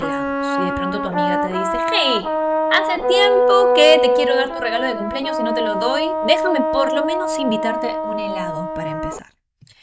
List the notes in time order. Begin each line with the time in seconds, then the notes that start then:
0.00 C#4
1.12 D4
1.50 E4
2.23 D#4
3.01 B3
4.48 E4
5.22 D#4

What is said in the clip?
helados y de pronto tu amiga te dice, hey, hace tiempo que te quiero dar tu regalo de cumpleaños y no te lo doy, déjame por lo menos invitarte un helado para empezar.